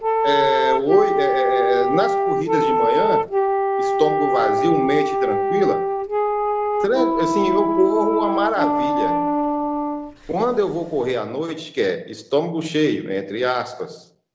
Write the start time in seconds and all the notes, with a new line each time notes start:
0.00 A4
0.83 G4
2.44 A4
3.28 G4
6.06 G#4
6.90 E4
8.52 D4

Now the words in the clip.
é, hoje, é, é, nas corridas de manhã, estômago vazio, mente tranquila, assim, eu corro uma maravilha. Quando eu vou correr à noite, que é estômago cheio, entre aspas,